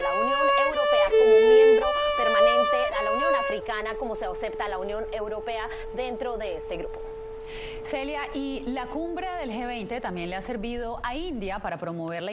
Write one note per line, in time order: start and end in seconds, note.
0.00 0.72 C#5
0.74 1.10 D5
1.10 1.81 A4
1.81 2.90 D5
2.92 3.59 C#5
3.59 10.64 A4